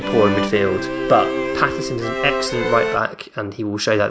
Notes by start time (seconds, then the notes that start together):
0.00 G3 D4 B4 D5
0.49 C3 E4 G4 C5
2.00 C4 G4 C5 E5
2.48 B3 A4 F#5
2.74 A3